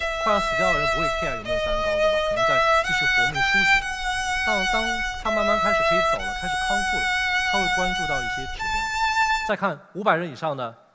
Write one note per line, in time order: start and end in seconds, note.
0.00 1.42 E5
1.45 2.36 D#5
2.36 2.84 E5
2.84 3.31 F#5
3.34 3.81 G5
3.81 5.24 F#5
5.24 6.18 E5
6.18 8.56 F#5
8.58 9.50 A5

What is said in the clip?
快要死掉的人不会 care 有没有三高，对吧？可能在继续活命输血。当当他慢慢开始可以走了，开始康复了，他会关注到一些质量。再看五百人以上的